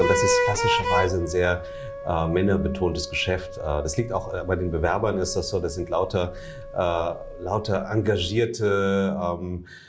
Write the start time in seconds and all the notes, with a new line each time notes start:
0.00 B4
0.56 A#4
0.83 B4
1.08 C#5